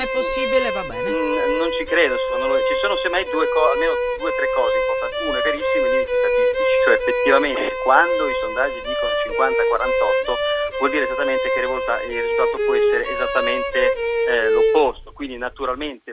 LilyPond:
\new Staff \with { instrumentName = "violin" } { \time 4/4 \tempo 4 = 129 c''2 b'2 | c''2. b'4~ | b'4 c''2 d''4 | c''4 b'4 c''4 b'4 |
c''2. d''4 | ais'4 c''4 d''4 c''4~ | c''2 ais'4 gis'4 | cis''4. c''8 ais'4 a'4 | }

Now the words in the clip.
è possibile, va bene. Mm, Non ci credo, secondo me. Ci sono semmai due co- almeno due o tre cose importanti. Uno è verissimo i limiti statistici, cioè effettivamente quando i sondaggi dicono 50-48 vuol dire esattamente che il risultato può essere esattamente eh, l'opposto, quindi naturalmente